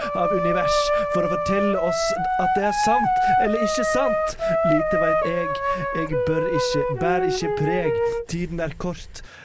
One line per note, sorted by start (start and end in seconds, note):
0.00 1.73 D5
1.73 2.16 E5
2.16 2.59 F#5
2.61 3.03 G#5
3.03 3.44 F#5
3.44 4.31 D#5
4.39 4.79 E5
4.79 5.21 D#5
5.21 6.08 C#5
6.10 6.94 B4
6.94 7.37 F#4
7.40 7.82 G#4
7.82 8.26 A#4